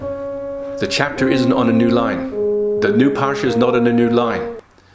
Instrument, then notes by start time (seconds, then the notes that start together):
tuba
0.00 C#4
1.16 C4
2.30 G#3
3.46 A#3